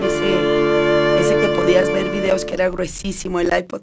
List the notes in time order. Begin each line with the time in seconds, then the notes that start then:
0.00 D3 A3 F4 D5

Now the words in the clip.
ese, ese que podías ver videos que era gruesísimo, el iPod,